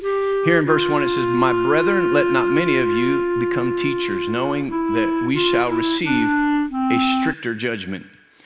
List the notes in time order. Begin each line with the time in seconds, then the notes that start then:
0.00 G4
0.65 F4
4.68 E4
5.32 F4
5.66 E4
6.02 D4
6.69 C4